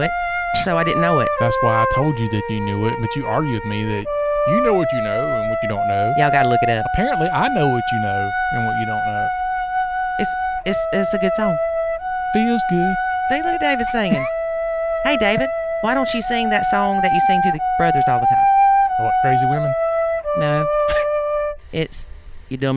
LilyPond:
\new Staff \with { instrumentName = "flute" } { \time 4/4 \tempo 4 = 89 f''4 d''4 c''4 ais'4~ | ais'2 d''4 e''4~ | e''8 f''4. fis''2~ | fis''2.~ fis''8. e''16~ |
e''4.~ e''16 fis''2~ fis''16~ | fis''8. e''2.~ e''16 | fis''4 g''4 fis''4 g''4 | fis''4 e''4 d''2 | }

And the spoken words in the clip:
it, so I didn't know it. That's why I told you that you knew it. But you argue with me that you know what you know and what you don't know. Y'all got to look it up. Apparently, I know what you know and what you don't know. It's It's it's a good song. Feels good. See, look at David singing. hey, David, why don't you sing that song that you sing to the brothers all the time? What crazy women? No, it's you done